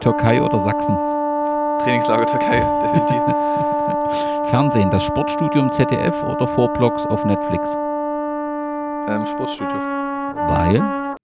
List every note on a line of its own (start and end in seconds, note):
0.00 9.58 D4
9.58 10.35 C#4
10.35 10.75 D4
10.76 11.16 C#4